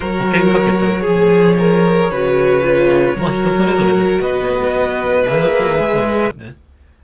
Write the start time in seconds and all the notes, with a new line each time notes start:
0.00 F#3 F#4 A#4 C#5
1.01 F3 G#4
1.58 A#4
2.11 C#3 F#4 B4
2.63 F4
3.14 F#3 F#4 A#4
4.20 B3 B4 D#5
5.27 A#3 G#4 E5
5.79 G#3